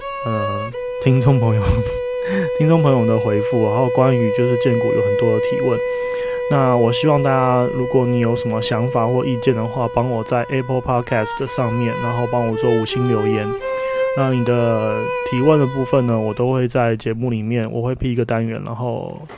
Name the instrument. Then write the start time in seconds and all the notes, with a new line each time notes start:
violin
0.00 C#5
0.73 B4
11.06 A#4
11.45 B4
12.51 A4
12.90 G4
13.60 C5
14.30 B4